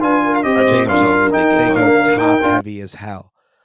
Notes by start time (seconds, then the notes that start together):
0.00 D4 F4 B4 G#5
0.25 A#4
0.34 F5
0.43 C4 G4 C5 D#5
0.87 D4 F4 A#4 F5
1.31 D#4 G5
1.75 A#3 D4 F5
2.16 D#4 G5
2.42 D4 F4